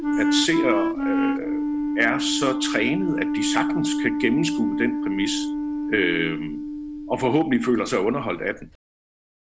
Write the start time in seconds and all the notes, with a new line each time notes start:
0.00 D4
0.49 E4
0.94 C#4
1.38 D4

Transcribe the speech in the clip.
at seere øh, er så trænet, at de sagtens kan gennemskue den præmis, øh, og forhåbentlig føler sig underholdt af den.